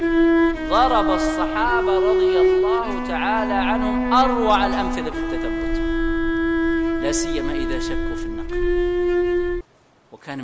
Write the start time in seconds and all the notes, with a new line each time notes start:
0.00 E4
0.54 D#4
1.68 F#4
2.84 B3
5.13 E4
8.49 F4